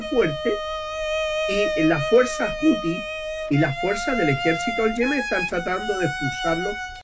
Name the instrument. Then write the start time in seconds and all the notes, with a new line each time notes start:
violin
0.00 D#5
3.52 F5
5.00 G#5
5.53 F#5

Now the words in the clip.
fuerte y las fuerzas Houthi y las fuerzas del ejército del Yemen están tratando de expulsarlo